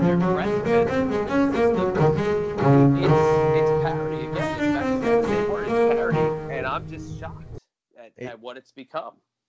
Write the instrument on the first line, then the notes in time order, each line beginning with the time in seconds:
double bass
0.00 F3
0.21 F#3
0.43 G#3
0.65 A#3
0.88 C4
1.09 G#3
1.28 C#4
1.54 A#3
1.74 F#3
1.98 D#3
2.16 G#3
2.61 C#3
3.07 D#3
4.39 D#4
4.58 D4
4.79 C4
5.02 A#3
5.26 G#3
5.68 A#3
6.11 D#3